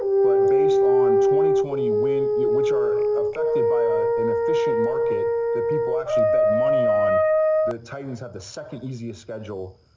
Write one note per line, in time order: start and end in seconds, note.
0.00 1.67 G4
1.68 3.34 G#4
3.34 6.05 A#4
6.06 7.71 D#5